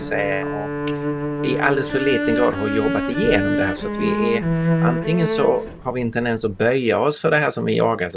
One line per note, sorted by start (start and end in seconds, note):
0.00 1.89 D3
1.89 2.52 D4
2.53 3.13 C#4
3.13 3.76 D4
3.80 4.41 G#3
4.41 5.02 E3
5.02 5.66 A3